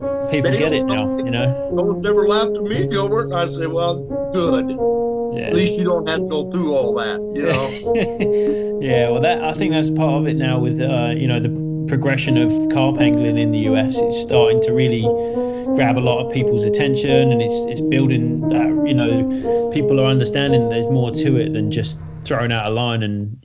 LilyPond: \new Staff \with { instrumentName = "tuba" } { \time 4/4 \tempo 4 = 88 cis'4 c'4 cis'8 f8 gis4 | cis2 cis'8 c'8 ais4 | gis4 fis4 gis4. ais8 | gis4 ais4 dis2~ |
dis2 dis'4 d'4 | c'8 ais8 a4 ais8 b8 c'8 ais8 | gis4 ais4 dis4 dis'8 d'8 | c'8 ais8 gis4 ais4 dis4 | }